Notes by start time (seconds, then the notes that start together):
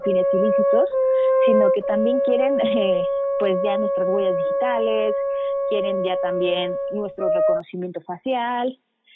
0.00 C#5
0.90 C5
1.80 C#5
7.18 D#5